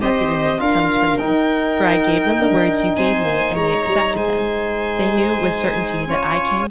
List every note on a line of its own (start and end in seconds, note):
0.00 0.60 C4
0.00 0.58 G4
0.00 0.61 C5
0.00 0.60 D#5
0.58 1.19 D4
0.58 1.17 F4
0.58 2.98 A#4
0.58 1.18 F5
1.18 2.38 D#4
1.18 6.08 D#4
1.18 2.95 G5
2.39 2.97 D4
2.95 3.24 C4
2.95 3.54 C5
2.95 3.54 G#5
3.24 3.53 A#3
3.54 3.84 G#3
3.54 4.13 C#5
3.54 4.15 A#5
3.87 4.14 G3
4.14 6.07 G#3
4.14 6.08 C5
4.14 6.67 G#5
6.07 6.66 C#4
6.07 6.67 F4
6.07 6.67 C#5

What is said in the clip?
have given me comes from you. For I gave them the words you gave me, and they accepted them. They knew with certainty that I came